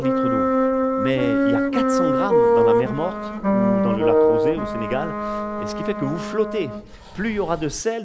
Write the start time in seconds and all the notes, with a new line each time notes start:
0.00 C4
1.15 C#4
1.71 C4
2.28 A#3
2.83 G#3
3.43 G3
3.97 D#3
4.55 G#3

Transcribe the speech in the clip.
litre d'eau. Mais il y a 400 grammes dans la mer Morte ou dans le lac Rosé au Sénégal, et ce qui fait que vous flottez. Plus il y aura de sel,